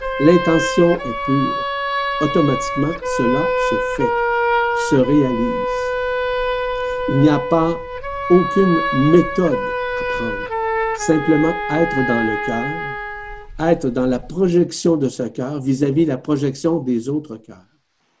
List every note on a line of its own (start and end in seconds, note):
0.00 0.98 C5
0.98 2.98 C#5
3.01 3.98 B4
3.98 4.98 A#4
5.02 8.01 B4
8.01 9.50 C#5
9.50 10.49 B4
10.49 10.98 A4
10.98 13.48 G#4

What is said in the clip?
l'intention est pure, automatiquement, cela se fait, se réalise. Il n'y a pas aucune méthode à prendre, simplement être dans le cœur, être dans la projection de ce cœur vis-à-vis la projection des autres cœurs,